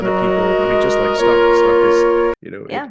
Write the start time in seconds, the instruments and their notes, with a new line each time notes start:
0.00 bassoon F#3, clarinet F#4, oboe A#4, flute D#5
0.57 bassoon G#3
1.17 bassoon A#3, clarinet F4, flute C#5